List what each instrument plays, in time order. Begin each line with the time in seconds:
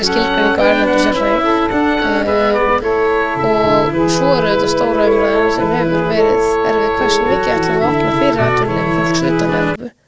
0.00 tuba F#3, cello C#4, saxophone A4, oboe F#5
0.56 tuba B3, cello D4, saxophone B4, oboe G5
0.86 oboe F#5
1.12 tuba C#4, cello E4, oboe E5
1.42 saxophone A4
1.69 tuba D4, cello D4, oboe F#5
2.00 cello C#4
2.23 tuba G#3, cello B3, saxophone B4, oboe E5
2.53 oboe D5
2.80 tuba A3, cello E4, saxophone A4, oboe C#5
3.35 tuba C#3, oboe E5
3.63 tuba D3
3.92 tuba E3, saxophone G#4, oboe B4
4.45 tuba G#3, saxophone B4
5.02 tuba A3, oboe C#5
5.30 saxophone A4
5.58 tuba E3, oboe B4
5.87 saxophone G#4
6.12 tuba A3, saxophone A4, oboe C#5
6.97 tuba G#3
7.26 tuba F#3, cello F#4
7.52 tuba E3
7.79 tuba D3, cello E4, oboe E5
8.09 tuba C#3
8.36 tuba B2, cello F#4, oboe D5
8.65 tuba E3, cello E4, oboe C#5
9.22 saxophone G#4, oboe B4
9.47 cello D4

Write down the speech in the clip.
er skilgreining á erlendu sérfræðing. Um, og svo eru auðvitað stóra umræðin sem hefur verið erfið hversu mikið ætlum við að opna fyrir atvinnuleifi fólks utan Evrópu